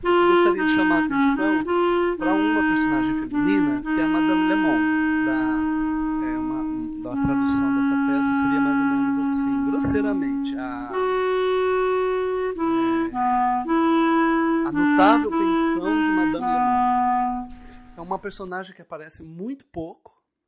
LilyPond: \new Staff \with { instrumentName = "clarinet" } { \time 4/4 \tempo 4 = 110 f'4 dis'4 cis'8 dis'8 f'4 | dis'2 d'4 dis'4~ | dis'1~ | dis'4 cis'2.~ |
cis'1 | fis'2. e'4 | b4 e'2 d'4 | e'4 dis'4 b2 | }